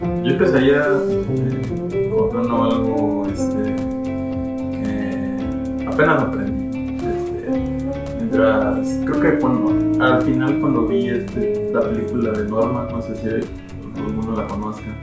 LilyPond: \new Staff \with { instrumentName = "tuba" } { \time 4/4 \tempo 4 = 143 f4 c'4 g4 c4 | f8 g8 a8 b8 c'4 d'4 | c'1~ | c'1~ |
c'8. f'4 c'4 cis'4 c'16~ | c'4.~ c'16 d'4 dis'4~ dis'16~ | dis'2 g4 gis4~ | gis2 cis'2 | }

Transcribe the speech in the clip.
yo empezaría eh, contando algo este, que apenas aprendí. Mientras, creo que cuando, al final cuando vi este, la película de Norma, no sé si todo el mundo la conozca,